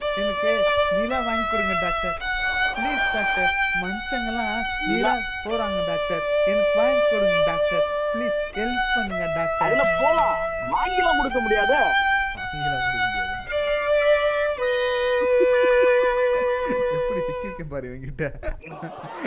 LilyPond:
\new Staff \with { instrumentName = "violin" } { \time 4/4 \tempo 4 = 109 d''2 e''2 | fis''4 g''2 fis''4~ | fis''2 d''2~ | d''2.~ d''8 fis''8~ |
fis''8 e''2. fis''8~ | fis''8 g''2 fis''4.~ | fis''8 d''2 b'4.~ | b'1 | }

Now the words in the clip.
எனக்கு நிலா வாங்கி கொடுங்க டாக்டர். Please doctor. மனுஷங்கெல்லாம் நிலா போறாங்க டாக்டர். எனக்கு வாங்கி கொடுங்க டாக்டர். ப்ளீஸ் ஹெல்ப் பண்ணுங்க டாக்டர். அதுல போலாம். வாங்கிலாம் கொடுக்க முடியாது. வாங்கிலாம் கொடுக்க முடியாதா. எப்படி சிக்கியிருக்கேன் பாரு இவங்கிட்ட